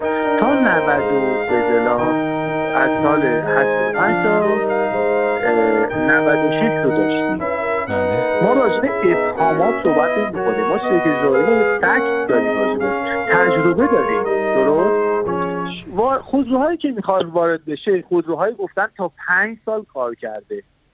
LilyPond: <<
  \new Staff \with { instrumentName = "trumpet" } { \time 4/4 \tempo 4 = 122 g''2 f''2 | g''2. gis''4 | f''4 dis''8 f''2~ f''8 | g''2 fis''4 e''4 |
fis''2 e''4 fis''8 e''8 | dis''4 cis''4 dis''4 f''4 | fis''4 dis''4 f''2 | cis''4 dis''4 c''4 cis''4 | }
  \new Staff \with { instrumentName = "horn" } { \time 4/4 ais'4 c''2 ais'4~ | ais'2. c''4 | f'4 ais'4 c''4 ais'4~ | ais'2. b'8 ais'8 |
b'4. ais'8 gis'4 fis'4 | b'4 ais'4 b'2 | ais'4 gis'4. ais'8 c''4 | ais'2 gis'2 | }
  \new Staff \with { instrumentName = "trombone" } { \time 4/4 dis'2. d'4 | dis'1 | d'4 dis'2 d'4 | dis'2. e'4 |
dis'2 e'8 dis'8 cis'4 | dis'8 e'8 fis'2 gis'4 | cis'4 dis'4 cis'4 c'4 | f'4 dis'2 cis'4 | }
  \new Staff \with { instrumentName = "tuba" } { \time 4/4 dis'8 d'8 c'8 ais8 gis4 ais4 | dis4 dis'4 dis4 gis4~ | gis16 f8. g4 gis4 ais4 | dis2 dis'4 cis'4 |
b8 ais8 gis8 b8 cis'8 b8 ais4 | b4 fis4 b4 ais8 gis8 | ais4 c'4 cis'4 a4 | ais8 gis8 g4 gis4 f4 | }
>>